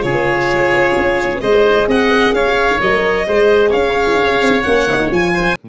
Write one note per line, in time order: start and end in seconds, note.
0.00 0.96 C#3
0.00 1.38 F4
0.00 1.42 G#4
0.00 1.40 C#5
0.96 1.41 C#4
1.40 1.87 G#3
1.40 2.80 G#4
1.40 1.88 C5
1.40 1.87 D#5
1.87 2.32 C4
1.87 2.34 D#5
1.87 2.34 F#5
2.32 2.78 C#4
2.32 3.27 C#5
2.32 2.80 F5
2.80 3.27 F#3
2.80 3.26 A#4
2.80 3.71 D#5
3.27 3.73 G#3
3.27 4.65 G#4
3.27 3.70 C5
3.70 4.41 C#4
3.70 5.31 C#5
3.70 4.62 F5
4.41 4.64 C4
4.62 5.11 A#3
4.62 4.88 C#4
4.62 5.08 F#5
4.89 5.10 D#4
5.10 5.56 F3
5.10 5.56 F4
5.10 5.56 G#5
5.33 5.56 C5